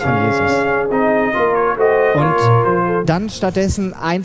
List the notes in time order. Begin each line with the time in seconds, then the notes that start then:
0.00 C#3 C#4 G#4 F5
0.47 C#4
0.90 C4 D#4 D#5
1.32 A#3 F4 A#4
1.54 C#5
1.76 A3 F#4 C5 D#5
2.17 A#3 F4 A#4 C#5
2.40 A#2
2.63 F3 C5
2.86 A4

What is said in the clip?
von Jesus. Und dann stattdessen ein,